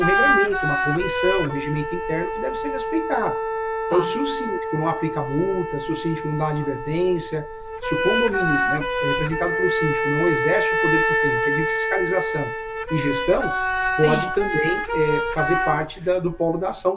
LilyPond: \new Staff \with { instrumentName = "oboe" } { \time 4/4 \tempo 4 = 121 g'4 fis'4 b'4 a'4~ | a'1~ | a'1~ | a'2.~ a'8. b'16~ |
b'8. fis'4 b'4 a'4~ a'16~ | a'1~ | a'2 b'4 fis'4~ | fis'4 gis'4 ais'4 fis'4 | }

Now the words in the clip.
um regramento, uma convenção, um regimento interno que deve ser respeitado. Então, tá. se o síndico não aplica multa, se o síndico não dá advertência, se o condomínio, né, representado pelo síndico, não exerce o poder que tem, que é de fiscalização e gestão, pode sim. também é, fazer parte da, do polo da ação